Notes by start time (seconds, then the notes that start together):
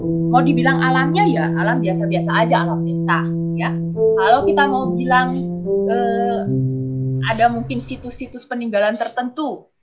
0.00 E3
3.95 A3
4.40 G3
4.81 F3
5.64 G3
6.45 C3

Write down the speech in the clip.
Mau dibilang alamnya ya, alam biasa-biasa aja alam desa, ya. Kalau kita mau bilang eh, ada mungkin situs-situs peninggalan tertentu,